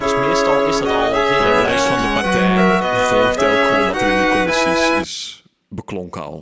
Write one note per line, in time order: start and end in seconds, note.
0.00 1.39 C#4
0.00 0.83 E4
0.00 1.11 G#4
0.00 0.85 C#5
0.84 1.12 F#4
0.84 1.13 D#5
1.11 1.67 G#4
1.11 2.21 C#5
1.11 1.68 E5
1.39 1.67 B3
1.67 1.96 A#3
1.67 2.23 C#4
1.67 2.52 F#5
1.99 2.24 G#3
2.21 2.80 F#3
2.21 3.35 F#4
2.21 2.49 B4
2.55 2.80 A#4
2.55 2.81 E5
2.80 3.37 B3
2.80 3.36 B4
2.80 3.37 D#5
3.36 3.91 C#4
3.36 3.92 G#4
3.36 3.92 C#5
3.36 3.93 E5
3.91 4.47 D#4
3.91 4.47 F#4
3.91 5.04 B4
3.91 4.47 F#5
4.47 5.03 E4
4.47 5.04 E4
4.47 5.03 G#5